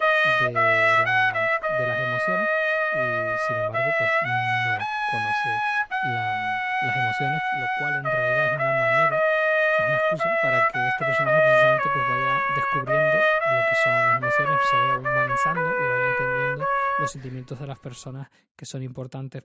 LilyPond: \new Staff \with { instrumentName = "trumpet" } { \time 4/4 \tempo 4 = 112 dis''4 e''4 fis''8 e''8 dis''4~ | dis''2. e''4 | fis''4 gis''2 fis''4~ | fis''2. dis''4 |
e''4 dis''2 e''4 | fis''8 e''8 dis''4 cis''2 | dis''4 e''4. d''8 cis''4 | d''8 cis''8 b'2 cis''4 | }